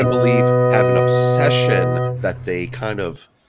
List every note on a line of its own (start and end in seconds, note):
0.00 2.14 B2
0.00 2.16 B3
0.00 2.16 F#4
0.00 2.15 D#5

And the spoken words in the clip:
I believe, have an obsession that they kind of